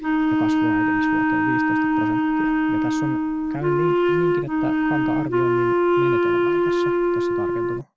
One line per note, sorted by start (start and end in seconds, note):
0.00 3.59 D#4
3.60 4.44 F4
4.44 5.29 D#4
5.29 7.81 F4